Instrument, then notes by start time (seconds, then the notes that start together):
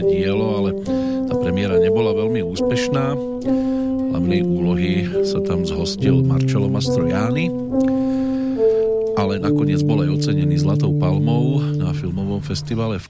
tuba
0.00 G3
0.86 C4
1.28 B3
1.69 A3
2.57 B3
3.44 C4
4.25 F3
5.11 G3
6.00 C3
6.85 B3
7.71 C4
8.56 A3
9.41 D3